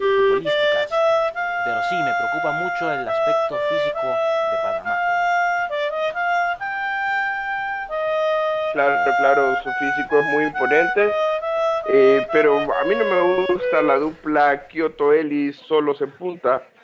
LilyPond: \new Staff \with { instrumentName = "clarinet" } { \time 4/4 \tempo 4 = 137 g'4 d''4 e''4 f''4~ | f''2. e''4 | d''4 e''2 f''4~ | f''4 d''8 dis''8 f''4 g''4~ |
g''2 dis''2 | f''2 fis''4 gis''4 | fis''4 dis''4 e''4 dis''4 | e''8 dis''8 cis''2 b'4 | }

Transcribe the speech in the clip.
futbolísticas. Pero sí, me preocupa mucho el aspecto físico de Panamá. Claro, claro, su físico es muy imponente, eh, pero a mí no me gusta la dupla Kyoto-Ellis solos en punta.